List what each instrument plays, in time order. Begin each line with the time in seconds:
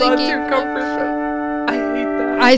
0.00 tuba D4, saxophone D4, trumpet A4, flute F#5
1.67 trumpet G4, flute E5